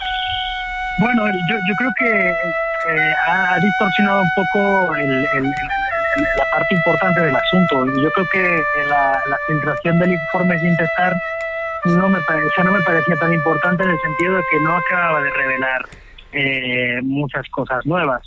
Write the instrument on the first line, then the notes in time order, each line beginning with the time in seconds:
trumpet
0.00 F#5
1.98 E5
2.96 F#5
4.91 E5
5.43 F#5
5.69 G5
5.91 E5
7.86 D5
9.85 E5
11.81 D5
13.79 C5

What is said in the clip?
Bueno, yo creo que eh, ha, distorsionado un poco la parte importante del asunto. Yo creo que la, la filtración del informe sin testar no me parecía, no me parecía tan importante en el sentido de que no acababa de revelar eh, muchas cosas nuevas.